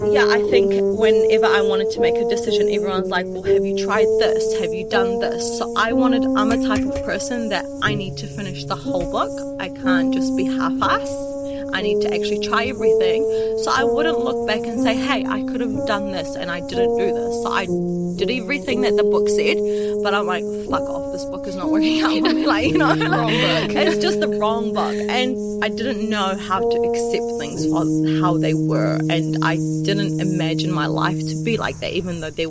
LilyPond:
\new Staff \with { instrumentName = "tuba" } { \time 4/4 \tempo 4 = 61 gis8 g8 a4 ais8 gis8 fis8 g8 | a4 ais4 c'4 cis'4 | cis4 cis'4 c'4 cis'4 | gis4 a4 ais4 c'4 |
cis'4 ais4 f8 fis8 gis4~ | gis4 cis'4 dis'4 dis4 | gis2. ais4 | dis1 | }